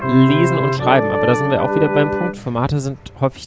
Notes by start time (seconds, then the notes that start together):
0.00 C3 E4 G4 C5
0.79 F#3 D4 A4 D5
1.54 G3 G4 B4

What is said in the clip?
lesen und schreiben. Aber da sind wir auch wieder beim Punkt. Formate sind häufig